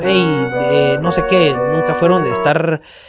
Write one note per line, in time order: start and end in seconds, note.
0.00 0.50 F#3
0.00 0.50 C#4
0.00 0.52 A#4
0.00 1.02 F#5
0.50 1.00 B3
0.50 1.02 B3
0.50 1.03 D5
1.02 1.53 A#3
1.02 2.29 F#4
1.02 1.52 C#5
1.02 1.54 C#5
1.53 2.02 B3
1.53 2.06 B4
1.53 2.03 D5
2.02 2.50 F#3
2.02 2.50 A#4
2.02 2.50 C#5
2.29 2.50 E4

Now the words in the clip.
hey, de no sé qué. Nunca fueron de estar